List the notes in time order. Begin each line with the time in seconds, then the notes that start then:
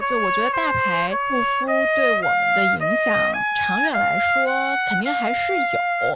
0.00 C#5
0.53 C5
1.10 C#5
1.67 D#5
2.22 F5
2.79 D#5
3.33 G#5
3.93 F5
4.46 F#5
5.05 F5